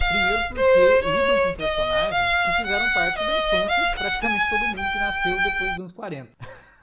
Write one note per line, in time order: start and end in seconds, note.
0.00 0.51 F5
0.56 1.01 C5
1.01 1.54 C#5
1.59 2.11 D#5
2.11 2.63 F5
2.64 3.16 F#5
3.16 3.68 D#5
3.68 3.94 F5
3.96 4.21 F#5
4.21 4.74 G#5
4.77 5.78 G5